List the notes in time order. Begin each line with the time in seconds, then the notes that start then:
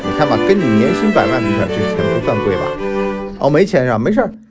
0.00 B3 D4 G4 D5
0.29 F4
0.55 C4 E4 G4 E5
0.84 B3 D4
1.11 A3 E4 C5
1.39 G3 B4
1.66 F#3 A3 A4 D5
1.95 E3 G4 C5
2.19 D3 D4 F#4 B4
2.50 C5
2.76 G3 G4 B4